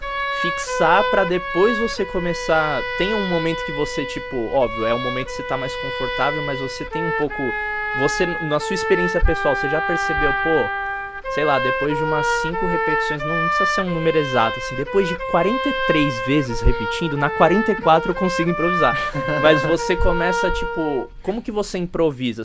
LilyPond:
\new Staff \with { instrumentName = "oboe" } { \time 4/4 \tempo 4 = 91 cis''4 b'4 cis''4 b'4~ | b'2. cis''4 | b'2~ b'8 a'8 gis'4~ | gis'4 a'4 g'2~ |
g'4 c''4 ais'4 a'4 | d''4 c''4. b'8 c''4~ | c''4 ais'4 a'4 ais'8 c''8 | d''4 c''4 ais'2 | }